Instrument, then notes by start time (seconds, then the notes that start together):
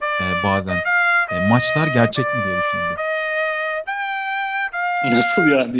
trumpet
0.00 D5
0.68 D#5
0.84 F5
1.28 D#5
2.15 D5
2.96 D#5
3.86 G5
4.72 F5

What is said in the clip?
e, bazen. E, maçlar gerçek mi diye düşünürdüm. nasıl yani